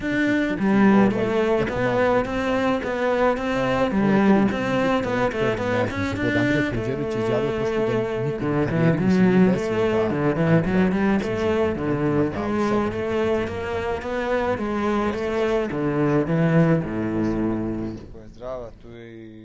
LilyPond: \new Staff \with { instrumentName = "cello" } { \time 4/4 \tempo 4 = 107 d'4 g4 a4 b4 | c'4 b4 c'4 g4 | c'4 b8 a8 b8 cis'8 d'4 | a2. d8 e8 |
fis4 a4 d8 e8 fis8 g8 | a4 d4 gis4 a4 | ais4 b4 gis4 a4 | d4 e4 a,2 | }